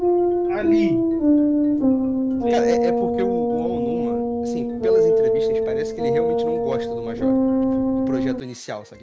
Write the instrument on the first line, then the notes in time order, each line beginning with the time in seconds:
tuba
0.00 F4
0.63 E4
1.19 D4
1.80 C4
2.40 A#3
4.80 A3
5.98 A#3
7.19 C4